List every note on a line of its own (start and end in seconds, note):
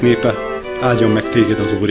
0.00 0.61 A3
0.00 0.32 A4
0.00 0.60 C5
0.00 0.31 F#5
0.31 0.63 G4
0.31 0.61 E5
0.61 1.21 B3
0.61 1.21 F#4
0.61 0.92 B4
0.61 1.22 D5
0.92 1.22 A4
1.21 1.81 C4
1.21 1.81 E4
1.21 1.52 G4
1.21 1.49 E5
1.49 1.82 A4
1.49 1.79 F#5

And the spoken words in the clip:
népe, áldjon meg téged az Úr,